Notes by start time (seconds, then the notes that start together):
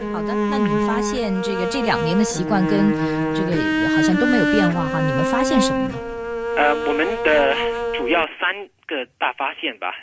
0.00 G#3
1.17 A#3
2.34 D#3
3.55 D#4
4.12 D4
4.72 C4
5.90 A#3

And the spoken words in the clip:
好的，那你们发现这个这两年的习惯跟这个好像都没有变化哈？你们发现什么呢？呃，我们的主要三个大发现吧。